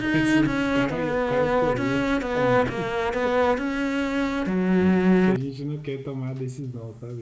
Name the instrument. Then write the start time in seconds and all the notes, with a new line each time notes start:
cello
0.00 D#4
0.45 C#4
0.89 B3
1.77 C#4
2.21 B3
2.68 A#3
3.13 B3
3.57 C#4
4.46 F#3